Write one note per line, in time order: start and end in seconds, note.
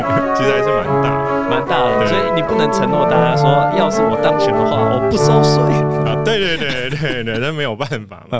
0.00 0.43 C#4
0.00 0.22 E4
0.00 0.62 C#5
0.00 0.21 E5
0.21 0.41 F#4
0.21 0.83 D#5
0.41 0.84 G#3
0.41 0.82 G#4
0.63 0.83 C5
0.84 1.24 C#3
0.84 1.66 E4
0.84 1.45 G#4
0.84 1.66 C#5
1.24 1.66 C#4
1.45 1.64 A#4
1.64 1.86 B3
1.64 2.06 F#4
1.64 2.46 B4
1.64 2.08 D#5
1.86 2.07 A3
2.06 2.48 G#3
2.06 2.88 E4
2.06 2.47 E5
2.47 2.70 A3
2.47 3.71 A4
2.47 2.88 C#5
2.70 2.87 G3
2.87 3.08 F3
2.87 3.30 A3
2.87 3.30 D5
3.10 3.30 E3
3.30 3.70 D3
3.30 3.92 D4
3.30 3.71 F5
3.70 3.90 G3
3.70 3.92 A#4
3.70 4.11 E5
3.91 4.11 A3
3.91 4.13 C#4
3.91 4.34 A4
4.11 4.53 A#3
4.11 4.74 D4
4.11 4.52 D5
4.34 4.73 G4
4.52 4.71 A3
4.52 5.13 E5
4.71 5.13 A2
4.71 5.14 C#4
4.71 4.94 A4
4.96 5.14 G4
5.13 6.42 D3
5.13 6.37 A3
5.13 6.38 F#4
5.13 6.37 D5